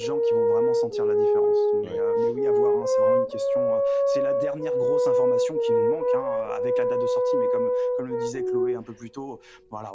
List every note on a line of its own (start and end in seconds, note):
0.00 0.90 A#4
0.90 1.84 G#4
1.90 2.34 A#4
2.34 2.80 G#4
2.80 3.27 C5
3.29 4.58 C#5
4.58 5.52 B4
5.52 5.97 A#4
5.97 6.20 B4
6.20 6.44 C#5
6.45 8.09 B4
8.09 8.32 A#4
8.34 8.81 F#4